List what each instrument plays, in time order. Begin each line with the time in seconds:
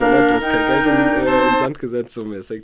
0.00 bassoon A#3, clarinet D4, oboe A#4, flute F5
0.40 bassoon D#4, clarinet D#4, flute G5
0.84 bassoon D4
1.24 bassoon C4, oboe C5, flute A5